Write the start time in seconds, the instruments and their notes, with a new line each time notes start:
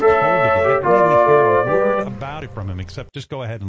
0.00 tuba A3, trombone A4, horn C#5, trumpet E5
0.64 trombone G4
0.83 tuba A#3, trombone F4, horn D5, trumpet D5
1.24 tuba A3
1.46 horn C5
1.66 tuba G3, trombone G4, horn B4